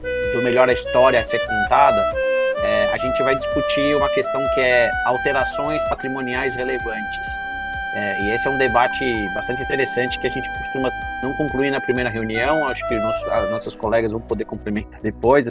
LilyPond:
\new Staff \with { instrumentName = "clarinet" } { \time 4/4 \tempo 4 = 141 b'2 cis''4 d''8 fis''8 | e''4 c''4 d''4 e''4 | d''2 e''4 fis''4 | g''4 e''4 g''2~ |
g''1~ | g''1~ | g''1~ | g''4 fis''4 e''4 d''4 | }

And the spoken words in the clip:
do, melhor a história a ser contada, é, a gente vai discutir uma questão que é alterações patrimoniais relevantes. É, e esse é um debate bastante interessante que a gente costuma não concluir na primeira reunião. Acho que nossos, nossos colegas vão poder complementar depois.